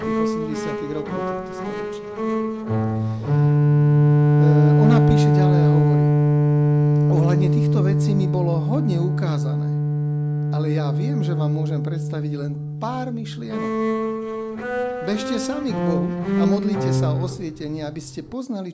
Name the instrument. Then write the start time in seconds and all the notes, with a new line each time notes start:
double bass
0.00 A3
0.53 G#3
1.09 F#3
1.62 G#3
2.16 A3
2.68 A2
3.26 D3
13.51 A3
14.59 B3
15.14 C4
15.68 F3
16.23 G3
16.75 C3